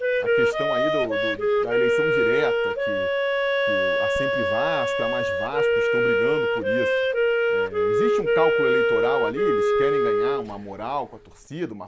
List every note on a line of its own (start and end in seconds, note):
0.00 0.24 B4
0.24 0.52 A#4
0.52 1.07 D#5
1.09 1.37 C#5
1.38 1.65 G#4
1.67 2.76 A#4
2.76 5.51 C#5
5.52 6.62 A#4
6.62 7.13 C5
7.13 7.68 A#4
7.71 8.23 G#4
8.23 9.33 A#4
9.34 10.44 G#4